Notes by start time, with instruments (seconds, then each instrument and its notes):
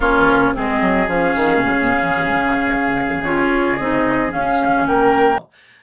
0.00 bassoon A#3, clarinet C#4, oboe F4, flute C#5
0.54 bassoon G#3, clarinet C4, oboe G#4, flute D#5
0.81 bassoon F#3
1.08 bassoon F3, clarinet C#4, flute F5
1.35 bassoon D#3
1.65 bassoon C#3
3.22 bassoon C#4, clarinet F4, flute C#5
3.77 bassoon C4, clarinet D#4, flute D#5
4.28 clarinet C#4, bassoon C#4, flute F5
4.86 bassoon A#3, oboe A#4, flute G5